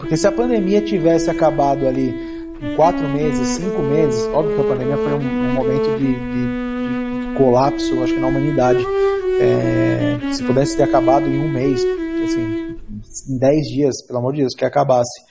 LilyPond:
\new Staff \with { instrumentName = "viola" } { \time 4/4 \tempo 4 = 150 e'1~ | e'2~ e'8 d'8 cis'4 | b4 a2 gis4 | a4 b4 a4 b4~ |
b2. e'4~ | e'4. fis'8 g'4 fis'4 | e'4 d'8 cis'8 b8 e'4.~ | e'4 fis'4 e'2 | }